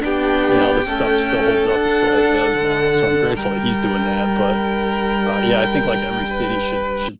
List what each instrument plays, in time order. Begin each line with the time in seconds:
0.00 cello B3, viola D4, violin G4 G5
0.85 viola A3, cello C#4, violin A4
1.67 viola D4, cello D4, violin F#5
2.53 cello D3
3.35 cello G3, violin A#4 G5
6.29 violin B4